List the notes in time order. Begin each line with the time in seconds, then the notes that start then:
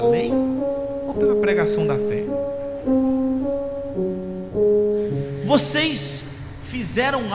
0.00 A#3
0.29 C4
0.57 C#4
1.14 G#3
2.27 C#4
2.85 C4
3.41 C#4
3.95 F#3
4.53 G#3
5.09 C#3